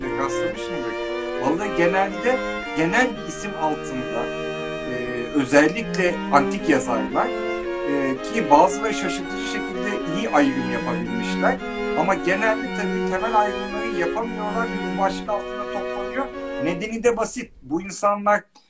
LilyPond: <<
  \new Staff \with { instrumentName = "violin" } { \time 4/4 \tempo 4 = 114 ais'8 c''8 d''2 dis''4 | f''4. dis''2~ dis''8~ | dis''1~ | dis''4. f''4 cis''4 dis''8~ |
dis''8 f''4 fis''4 dis''4 gis''8~ | gis''4 fis''4 f''4 fis''4~ | fis''4 gis''2 fis''4~ | fis''4 dis''2 cis''4 | }
  \new Staff \with { instrumentName = "violin" } { \time 4/4 f'4 ais'4. gis'8 g'4 | c''4 ais'4 g'2~ | g'2. gis'8 ais'8 | g'8 gis'8 ais'8 c''4 ais'4 gis'8~ |
gis'4. fis'2 b'8~ | b'4 ais'4 gis'4 fis'4 | ais'4 dis''4 cis''8 gis'8 ais'4~ | ais'4 fis'2. | }
  \new Staff \with { instrumentName = "viola" } { \time 4/4 d'8 dis'8 f'2 dis'4~ | dis'4 d'4 ais2~ | ais2.~ ais8 dis'8 | cis'8 c'4 f'2 dis'8~ |
dis'8 cis'2 b8 cis'8 dis'8~ | dis'4 cis'4 b4 cis'4 | fis'2 f'4 cis'4~ | cis'4 b2 cis'4 | }
  \new Staff \with { instrumentName = "cello" } { \time 4/4 ais,4 ais4 b4 c'8 ais8 | gis4 ais4 dis2~ | dis2. f8 g8~ | g8 gis8 g8 a4 ais4 c'8~ |
c'8 cis'4 ais4 b8 ais8 gis8 | fis8 f8 fis4 gis4 ais4 | fis4 b4 cis'4 fis4~ | fis4 b2 ais4 | }
>>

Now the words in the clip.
de rastlamışsındır. Balığı genelde genel bir isim altında e, özellikle antik yazarlar e, ki bazıları şaşırtıcı şekilde iyi ayrım yapabilmişler. Ama genelde tabii temel ayrımları yapamıyorlar ve bir başlık altında toplanıyor. Nedeni de basit. Bu insanlar